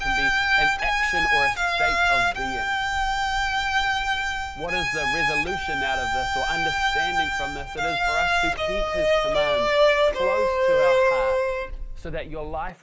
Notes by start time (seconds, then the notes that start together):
0.00 G5
0.78 G#5
1.56 F5
2.34 G5
4.68 G#5
5.46 G5
7.76 F5
8.57 D#5
9.34 D5
10.14 C5